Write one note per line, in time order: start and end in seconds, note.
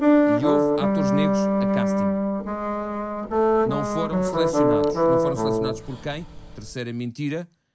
0.00 0.41 D4
0.41 0.79 D3
0.79 2.43 G3
2.45 3.27 G#3
3.30 3.67 A3
3.67 4.09 G#3
4.11 4.31 F#3
4.31 4.51 E3
4.51 4.92 D3
4.94 5.34 E3
5.34 5.75 A2